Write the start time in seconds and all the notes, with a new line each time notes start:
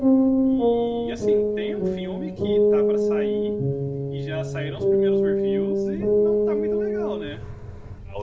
0.00 C4
0.58 A#3
1.21 G#3
1.78 F#3
2.40 G#3
3.59 C#3
4.79 G3
6.01 G#3